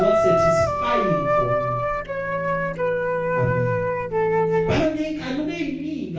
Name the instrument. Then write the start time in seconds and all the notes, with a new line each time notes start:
flute
0.00 E5
0.66 D5
2.06 C#5
2.77 B4
4.10 A4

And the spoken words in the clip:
not satisfying for me. Amen. Banenkanu eziningi